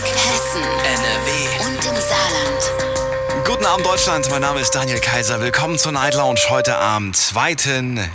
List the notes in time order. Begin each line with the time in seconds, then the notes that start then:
0.00 C5
1.85 D5
2.30 C5
6.01 D5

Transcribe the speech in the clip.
Hessen. NRW. Und im Saarland. Guten Abend Deutschland, mein Name ist Daniel Kaiser. Willkommen zur Night Lounge heute am 2.